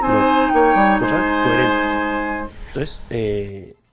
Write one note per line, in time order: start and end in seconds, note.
0.00 0.49 C4
0.00 2.47 D#4
0.00 0.51 C5
0.00 0.49 G#5
0.49 0.74 A#3
0.49 1.02 C#5
0.49 0.98 G5
0.74 0.99 G3
1.01 2.49 G#3
1.01 2.49 C5
1.01 2.48 G#5